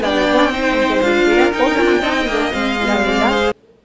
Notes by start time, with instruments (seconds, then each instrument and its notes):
0.00 cello B3, viola D4, violin D5 G5
0.49 cello C4, viola D#4, violin C5
1.01 cello D4, viola F4, violin F5
1.29 violin A#4
1.52 viola D#4, cello D#4, violin G5
1.77 cello D4, viola F4
2.00 cello C4, viola D#4, violin D#5
2.26 cello A#3, viola D4
2.52 cello G#3, viola C4, violin F5
2.81 viola B3
3.01 viola C4, violin D5
3.29 viola G#4, violin C5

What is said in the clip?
la verdad, aunque la mentira corra más rápido, la verdad